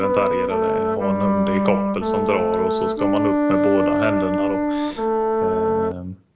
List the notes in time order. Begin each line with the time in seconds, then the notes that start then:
0.00 B3
0.48 A3
0.98 G3
2.00 A3
2.96 D4
4.96 A3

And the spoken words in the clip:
en terrier eller har en hund i koppel som drar och så ska man upp med båda händerna då. Eh,